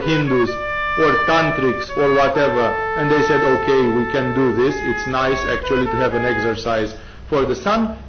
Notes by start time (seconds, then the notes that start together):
0.00 B4
0.26 C#5
0.46 D5
1.87 C#5
2.33 A4
4.67 G#4
5.16 C#5
5.62 B4
5.84 A4
6.10 G#4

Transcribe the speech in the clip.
Hindus or tantrics or whatever, and they said, okay, we can do this. It's nice actually to have an exercise for the sun.